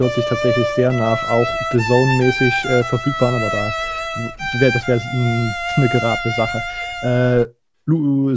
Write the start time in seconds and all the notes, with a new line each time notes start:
0.02 D5
0.90 E5
1.78 A5
2.21 G5
2.63 F5
2.81 E5
4.38 G5
4.82 F5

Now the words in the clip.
hört sich tatsächlich sehr nach auch The Zone-mäßig verfügbar aber da wäre das wäre eine geratene Sache. Lu,